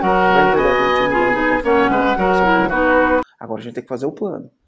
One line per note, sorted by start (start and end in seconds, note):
0.00 0.55 F#3
0.00 1.07 F#4
0.00 0.56 A#4
0.00 0.54 F#5
0.54 1.63 B3
0.54 1.09 D#5
0.54 1.61 G#5
1.09 1.32 F4
1.09 1.63 G#4
1.32 1.59 D#4
1.63 1.88 A#3
1.63 2.16 C#4
1.63 1.90 C#5
1.63 2.69 F#5
1.88 2.15 G#3
1.88 2.17 B4
2.16 2.70 F#3
2.16 2.43 F#4
2.16 2.68 A#4
2.43 2.70 E4
2.68 3.23 B3
2.68 3.23 D#4
2.68 3.22 F#4
2.68 3.23 B4